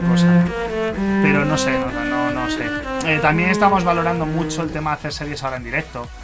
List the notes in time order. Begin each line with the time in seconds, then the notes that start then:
0.00 F3
0.47 A#3
0.69 A3
0.96 G3
1.40 C4
1.91 D4
2.36 D#4
2.60 D4
2.84 C4
3.05 A#3
3.32 G#3
3.77 A#3
4.22 D#3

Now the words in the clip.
cosa. Pero no sé, no, no, no sé. Eh, también estamos valorando mucho el tema de hacer series ahora en directo.